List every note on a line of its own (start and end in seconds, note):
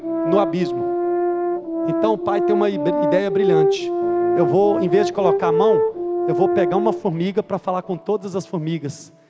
0.00 0.54 E4
0.54 1.62 F4
1.63 2.17 E4
2.17 2.70 F4
2.70 3.24 D4
3.25 3.77 G4
3.77 4.58 F4
4.59 4.86 E4
4.86 5.13 F4
5.16 5.40 G4
5.40 5.94 A4
5.94 7.02 F4